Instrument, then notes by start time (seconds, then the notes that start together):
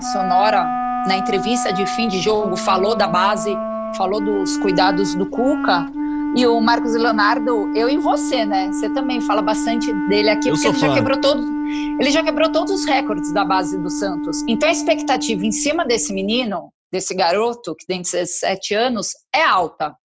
clarinet
0.00 B3
2.36 A3
4.12 D4
5.30 C#4
5.90 D4